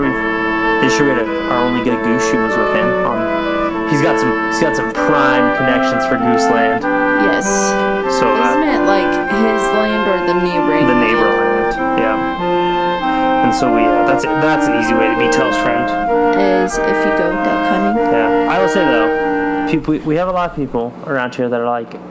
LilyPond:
<<
  \new Staff \with { instrumentName = "flute" } { \time 4/4 \tempo 4 = 97 cis''2 b'4 cis''4 | d''4 e''8 d''8 cis''2 | d''4 e''4 f''4 g''4~ | g''4 a''4 g''2 |
a''2 g''2 | a''4 g''4 f''4 g''4~ | g''4 f''2 dis''4 | f''2 g''2 | }
  \new Staff \with { instrumentName = "oboe" } { \time 4/4 a'2 b'4 a'4~ | a'4 b'4 a'2 | g'2 a'4 g'4 | b'4 c''4 b'4 c''4~ |
c''4 d''2 c''4~ | c''2~ c''8 ais'4. | c''2 ais'8 gis'8 g'4 | c''4 ais'2. | }
  \new Staff \with { instrumentName = "clarinet" } { \time 4/4 e'1 | fis'4 e'2. | d'4 c'2 d'4 | g'2 f'4 g'4 |
f'2. e'4 | f'4 dis'4 f'4 dis'4~ | dis'2 d'4 dis'4~ | dis'4 d'4 dis'4 d'4 | }
  \new Staff \with { instrumentName = "bassoon" } { \time 4/4 a,4 a4 gis4 a4 | gis8 fis8 gis4 a2 | b4 c'4 a4 b4 | g4 c'4 d'4 e'4 |
f'4 d'4 ais4 c'4 | f4 c'4 d'4 dis'8 d'8 | c'8 ais8 gis4 ais4 dis4 | gis4 ais4 dis2 | }
>>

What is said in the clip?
We've this year we had a, our only good goose shoot was with him. On he's got some he's got some prime connections for goose land. Yes. So uh, Isn't it like his land or the neighboring? the land? neighbor land, yeah. And so we uh, that's it. That's an easy way to be Tel's friend. is if you go duck hunting. Yeah, I will say though, people we have a lot of people around here that are like,